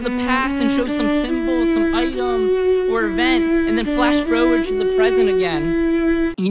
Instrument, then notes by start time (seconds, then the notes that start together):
viola
0.00 B3
0.42 C#4
0.86 D4
1.27 E4
2.13 F#4
2.99 E4
3.84 D4
4.26 E4
4.64 F#4
5.50 E4